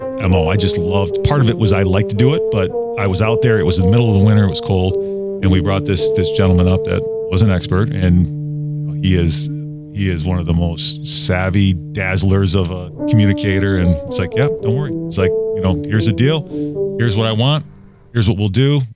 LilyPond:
\new Staff \with { instrumentName = "tuba" } { \time 4/4 \tempo 4 = 111 c'8 ais8 gis4 g8 f8 g4 | a4 ais4 a4 ais4~ | ais4 g4 d4 a4~ | a2 d2~ |
d1~ | d1 | d'4. cis'8 b8 a8 g8 e8 | a4 d8 e8 fis8 d8 g4 | }